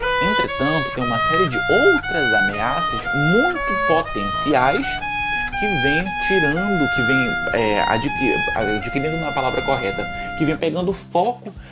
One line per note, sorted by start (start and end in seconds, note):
0.00 0.47 B4
0.47 0.97 C#5
1.00 1.50 D#5
1.51 2.02 F5
2.02 2.52 F#5
2.52 3.03 D#5
3.04 3.54 F5
3.54 4.04 C#5
4.04 4.54 D#5
4.54 4.80 F5
4.81 5.01 F#5
5.01 5.51 G#5
5.52 6.02 G5
6.05 6.55 G#5
6.55 7.56 F5
7.56 8.06 A#5
8.07 8.57 G#5
8.60 8.81 F#5
8.81 10.57 F5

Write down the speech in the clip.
Entretanto, tem uma série de outras ameaças muito potenciais que vem tirando, que vem é, adquirindo uma palavra correta, que vem pegando o foco